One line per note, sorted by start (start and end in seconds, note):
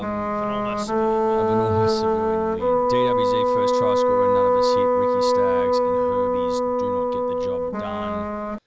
0.00 0.86 G#3
0.86 2.58 A3
2.58 7.71 B3
7.71 8.57 G#3